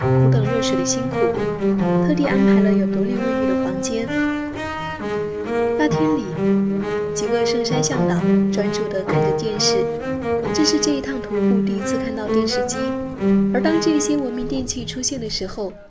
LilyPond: \new Staff \with { instrumentName = "double bass" } { \time 4/4 \tempo 4 = 132 c4 c'4. ais8 gis8 g8 | f4 g2 c'4~ | c'4 d'4 dis'4 gis4 | ais4 dis4 g4 gis4 |
ais4 dis8 f8 g4 gis4 | dis4 ais4 c'8 ais8 gis4~ | gis4 g4 c'4 a8 b8 | c'4 g4 gis2 | }